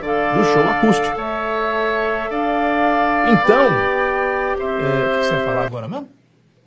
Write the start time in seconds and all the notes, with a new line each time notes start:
0.00 D3 A4 D5 F5
1.16 A3 C#5 E5
2.29 D4 D5 F5
3.41 B3 G4 G5
4.58 C4 C5 E5